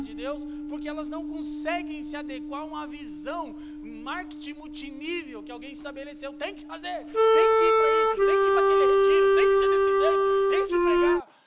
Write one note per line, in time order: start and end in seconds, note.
0.00 7.12 D4
7.14 8.15 A4
8.17 10.69 G4
10.69 11.20 F4